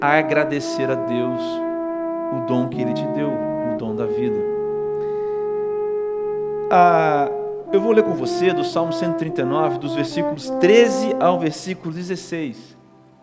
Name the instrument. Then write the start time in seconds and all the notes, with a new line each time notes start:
horn
0.00 D#4
0.55 E4
2.73 D#4
3.84 G#4
7.66 E4
8.20 F4
8.71 E4
9.28 F4
9.82 E4
10.10 D4
10.38 C4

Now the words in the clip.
agradecer a Deus o dom que Ele te deu, o dom da vida. Ah, eu vou ler com você do Salmo 139, dos versículos 13 ao versículo 16.